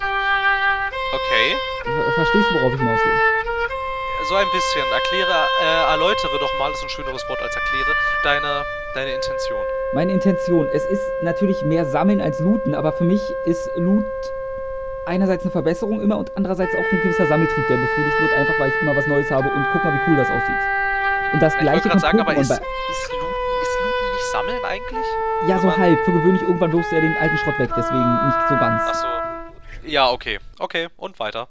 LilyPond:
\new Staff \with { instrumentName = "oboe" } { \time 4/4 \tempo 4 = 65 g'4 c''4 ais'4 a'8. ais'16 | c''2.~ c''8. d''16~ | d''4.~ d''16 c''2~ c''16~ | c''1~ |
c''2 a'2~ | a'4 g'2.~ | g'8 c''8 b'2 a'4~ | a'4 gis'4 e'2 | }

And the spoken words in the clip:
Okay. Ver verstehst du, worauf ich hinaus will? So ein bisschen. Erkläre, äh, erläutere doch mal, ist ein schöneres Wort als erkläre, deine, deine Intention. Meine Intention, es ist natürlich mehr Sammeln als Looten, aber für mich ist Loot einerseits eine Verbesserung immer und andererseits auch ein gewisser Sammeltrieb, der befriedigt wird, einfach weil ich immer was Neues habe und guck mal, wie cool das aussieht. Und das Ich gleiche gerade sagen, aber Pokémon ist, bei. ist, Looten, ist Looten nicht Sammeln eigentlich? Ja, wenn so man- halb. Für gewöhnlich irgendwann wirfst du ja den alten Schrott weg, deswegen nicht so ganz. Achso. Ja, okay. Okay, und weiter.